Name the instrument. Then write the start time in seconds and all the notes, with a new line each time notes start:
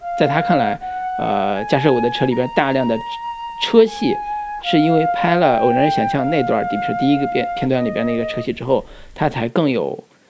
flute
0.00 F5
0.78 F#5
1.52 G#5
2.30 A#5
3.85 G#5
4.62 F5
5.40 G5
6.15 F5
7.70 D#5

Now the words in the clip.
在他看来，呃，驾驶我的车里边大量的车戏，是因为拍了《偶然想象》那段，比如第一个片片段里边那个车戏之后，他才更有